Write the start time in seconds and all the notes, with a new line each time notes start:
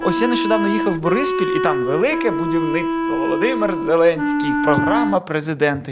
0.00 E4
1.02 F#4
2.08 E4
4.14 D4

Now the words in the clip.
Ось я нещодавно їхав в Бориспіль, і там велике будівництво. Володимир Зеленський, програма президента.